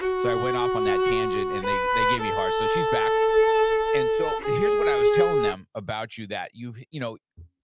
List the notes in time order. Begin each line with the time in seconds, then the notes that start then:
0.00 F#4
1.63 B4
2.18 A4
4.42 G#4